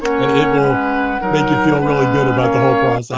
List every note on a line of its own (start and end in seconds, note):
0.00 0.58 A#3
0.00 1.20 C#4
0.00 0.60 C#5
0.00 2.39 F#5
0.58 1.19 G#3
0.58 1.21 B4
1.20 1.81 F#3
1.20 1.79 D#4
1.20 1.80 A#4
1.80 2.41 G#3
1.80 2.98 C#4
1.80 2.40 B4
2.39 2.98 A#3
2.39 2.98 C#5
2.39 2.98 F5